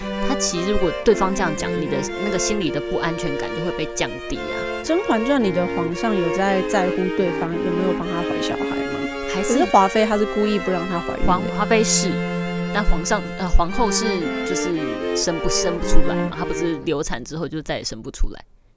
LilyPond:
<<
  \new Staff \with { instrumentName = "violin" } { \time 4/4 \tempo 4 = 114 d''4 dis''8 d''8 c''2 | f''4 d''2~ d''8. dis''16~ | dis''16 f''4 cis''4 ais'4 cis''8.~ | cis''16 c''4 ais'4 gis'4 dis''8.~ |
dis''16 f''2 g''4 e''8.~ | e''4~ e''16 f''2~ f''8.~ | f''2 g''4 f''4 | dis''4 d''4 c''4 ais'4 | }
  \new Staff \with { instrumentName = "violin" } { \time 4/4 b'4 c''4 f'8 g'8 a'8 ais'8 | c''4 ais'2.~ | ais'16 c''4 ais'4 f'4 ais'8.~ | ais'16 gis'4. g'8 dis'4 gis'8.~ |
gis'4~ gis'16 cis''2 c''8.~ | c''1~ | c''2 ais'4 a'4 | g'8 a'8 ais'4 dis'8 f'8 g'4 | }
  \new Staff \with { instrumentName = "viola" } { \time 4/4 g'2 c'4 f'4~ | f'1~ | f'2~ f'16 cis'4 f'8.~ | f'16 dis'4. cis'8 c'4 dis'8.~ |
dis'16 cis'4 gis'4 ais'4 g'8 ais'16~ | ais'16 gis'8 g'8 a'2~ a'8.~ | a'2 g'4 c'8 d'8 | dis'8 f'8 g'4 gis'8 d'8 dis'4 | }
  \new Staff \with { instrumentName = "cello" } { \time 4/4 g4 c'8 ais8 a8 g8 f8 g8 | a4 ais2.~ | ais16 a4 ais4 ais,4 ais8.~ | ais16 c'8 cis'8 dis'8 dis8 gis4 c'8.~ |
c'16 cis'4. c'8 ais4 c'8.~ | c'4~ c'16 f2~ f8.~ | f2 g4 a8 ais8 | c'4 ais8 gis8 g8 f8 dis4 | }
>>